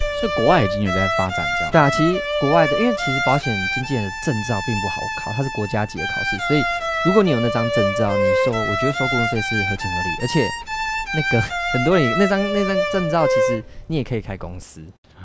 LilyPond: \new Staff \with { instrumentName = "violin" } { \time 4/4 \tempo 4 = 141 d''2 e''4 f''4 | e''4 d''2 f''4 | g''4 a''2.~ | a''2 g''4 f''4 |
e''4 d''2 c''4 | e''4 f''4 g''4 a''4 | ais''4 a''4 g''4 f''4 | e''4 d''2 c''4 | }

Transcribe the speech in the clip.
所以国外已经有在发展这样。对啊，其实国外的，因为其实保险经纪人的证照并不好考，它是国家级的考试，所以如果你有那张证照，你收，我觉得收顾问费是合情合理，而且那个 很多人那张那张证照，其实你也可以开公司